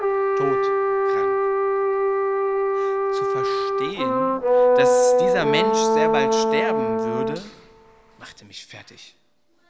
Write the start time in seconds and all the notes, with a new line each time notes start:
0.00 G4
3.97 C4
4.41 B3
5.42 A3